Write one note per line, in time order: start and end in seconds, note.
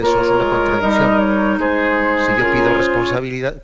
0.00 0.39 A#3
0.00 0.80 F4
0.00 1.59 A#4
0.00 0.80 C#5
0.40 0.79 G#3
0.80 1.58 G3
0.80 2.38 D#4
0.80 1.19 D#5
1.19 1.58 C#5
1.58 2.37 G#3
1.58 3.17 G#4
1.58 2.38 C5
2.38 3.17 C#3
2.38 3.17 F4
2.38 2.77 A#4
2.77 2.97 C5
2.97 3.17 C#5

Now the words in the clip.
eso es una contradicción si yo pido responsabilidad,